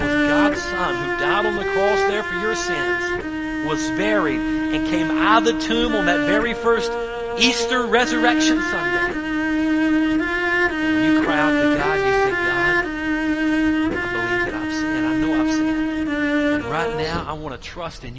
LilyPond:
\new Staff \with { instrumentName = "cello" } { \time 4/4 \tempo 4 = 112 d'4 f'2 g'4 | f'2 dis'2~ | dis'2. d'4 | ais2. dis'4 |
f'4 dis'2 f'4 | dis'4 d'4 g'4 f'4 | dis'2 f'4 dis'4~ | dis'2 d'4 ais4 | }